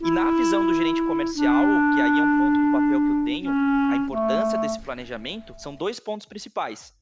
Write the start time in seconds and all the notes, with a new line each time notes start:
0.00 E4
1.34 D4
3.40 C#4
4.09 A3